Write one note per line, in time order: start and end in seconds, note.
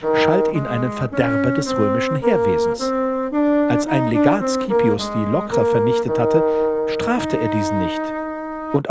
0.02 0.53 D#3
0.53 1.08 G#3
1.11 1.65 C#4
1.65 2.20 C4
2.21 2.76 A#3
2.78 3.31 C4
3.31 3.86 D4
3.86 4.13 D#4
4.13 4.39 D4
4.39 4.67 C4
4.68 4.96 A#3
4.97 5.49 G#3
5.49 6.05 A#3
6.06 7.15 D#3
7.15 8.80 D#4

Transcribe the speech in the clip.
schalt ihn einen Verderber des römischen Heerwesens. Als ein Legat Scipius die Lokrer vernichtet hatte, strafte er diesen nicht. Und